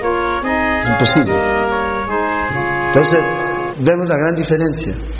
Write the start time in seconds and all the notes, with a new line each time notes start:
0.00 A#3 F4 A#4 C#5
0.41 C4 D#4 G#4 D#5
0.84 C#4 F5
1.04 C4
1.25 G3 A#3 A#4 D#5
1.69 C#5
2.07 G#3 D#4 G#4 C5
2.49 C#3 F4 C#5